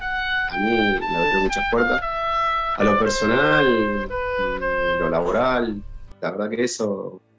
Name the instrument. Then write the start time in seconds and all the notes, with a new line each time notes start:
oboe
0.00 F#5
0.52 G5
1.00 A5
1.49 G5
1.77 F5
2.01 E5
2.79 D5
3.04 C5
4.09 B4
4.60 C5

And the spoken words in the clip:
a mí me abrió muchas puertas. A lo personal y lo laboral, la verdad que eso,